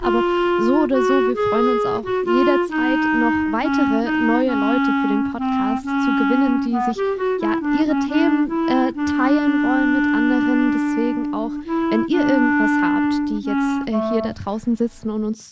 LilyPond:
\new Staff \with { instrumentName = "clarinet" } { \time 4/4 \tempo 4 = 134 f'2 fis'4 gis'4~ | gis'8 fis'8 f'4 dis'2 | cis'4 dis'4 cis'2 | c'4 cis'2 b8 g'8 |
fis'8 e'8 d'8 cis'8 d'4 e'4 | d'1~ | d'2 e'4 d'4~ | d'2 cis'4 a4 | }